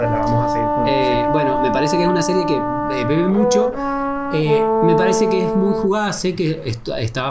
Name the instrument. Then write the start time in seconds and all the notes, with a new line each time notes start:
trombone
0.00 D4
3.35 B3
3.73 C#4
4.43 A3